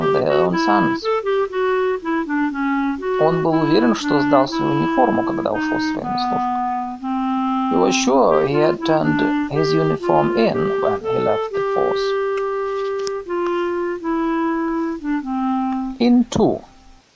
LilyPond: \new Staff \with { instrumentName = "clarinet" } { \time 4/4 \tempo 4 = 120 g'8 fis'8 e'4 a'8 g'8 fis'4 | e'8 d'8 cis'4 fis'4 e'4 | d'4 e'2 dis'4 | b2 c'2~ |
c'8 g'8 f'8 e'8 d'4 g'4 | f'4 g'4 a'4 g'4~ | g'2~ g'8 f'4. | e'2 d'8 c'4. | }